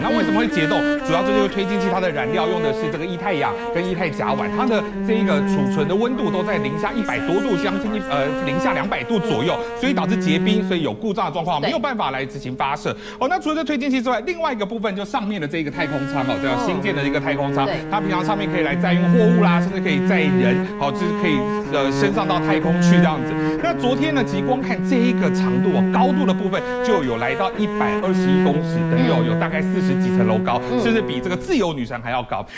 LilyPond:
\new Staff \with { instrumentName = "cello" } { \time 4/4 \tempo 4 = 61 dis'8 d'8 c'8 ais8 a4 ais4 | gis4 g4 gis4 cis'4 | c'4 ais4 fis4 gis4~ | gis1 |
cis'4 cis4 dis4 f4 | fis4 gis4 cis8 dis8 f8 dis8 | cis4 fis2 b8 ais8 | gis8 fis8 e4 fis4 b,4 | }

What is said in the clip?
那为什么会结冻？主要就是因为推进器它的燃料用的是这个液态氧跟液态甲烷，它的这一个储存的温度都在零下一百多度，将近一呃零下两百度左右，所以导致结冰，所以有故障的状况，没有办法来执行发射。哦，那除了这推进器之外，另外一个部分就上面的这个太空舱哦，叫新建的一个太空舱，它平常上面可以来载运。货物啦，甚至可以载人，好，就是可以呃升上到太空去这样子。那昨天呢，其实光看这一个长度啊，高度的部分就有来到一百二十一公尺，等于有有大概四十几层楼高，甚至比这个自由女神还要高。